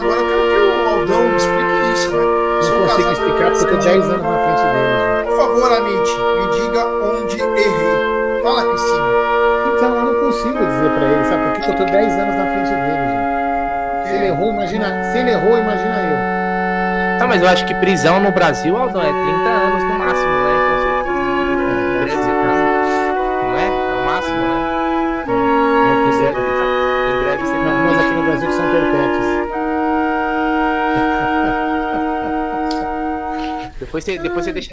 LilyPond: <<
  \new Staff \with { instrumentName = "flute" } { \time 4/4 \tempo 4 = 57 d''4 c''4 d''4 dis''4 | f''8 dis''8 d''2 c''4 | d''2 dis''4 f''4~ | f''2 fis''2~ |
fis''2 a''4 gis''4~ | gis''4 fis''2 gis''4 | ais''4 gis''2. | fis''1 | }
  \new Staff \with { instrumentName = "oboe" } { \time 4/4 ais'4 a'4 ais'2 | c''4 ais'2 c''4 | ais'2 gis'2~ | gis'2 a'2~ |
a'2 cis''4 d''4 | cis''8 b'8 a'4 b'2 | cis''4 dis''4 cis''4 b'8 ais'8~ | ais'1 | }
  \new Staff \with { instrumentName = "clarinet" } { \time 4/4 f'2. g'4 | f'1~ | f'2 dis'4 cis'4~ | cis'1~ |
cis'2 fis'2 | f'4 fis'2 e'4 | cis'4 fis'4 e'4 f'4 | dis'1 | }
  \new Staff \with { instrumentName = "bassoon" } { \time 4/4 ais4 f4 ais4 a8 g8 | a4 ais2 a4 | ais2 c'4 cis'4~ | cis'4 cis4 fis2~ |
fis2. b4 | cis'4 d'4 dis'4 e'4 | ais4 b4 cis'4 d'4 | dis'1 | }
>>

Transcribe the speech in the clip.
agora eu quero que o Aldão explique isso, né? Não Sou consigo explicar porque eu estou 10 anos na frente dele já. Por favor, Amit, me diga onde errei. Fala, Cristina. Então, eu não consigo dizer para ele, sabe por que, que eu estou 10 anos na frente dele já. Se ele errou, imagina. Se ele errou, imagina eu. Não, mas eu acho que prisão no Brasil, Aldão, é 30 anos no máximo, né? Então você. É, em breve ser, você tá. Não é? É o máximo, é. né? É. É o que em você pensa. Tá, em breve você Tem tá. algumas aqui no Brasil que são perpétuos. depois, você, depois você deixa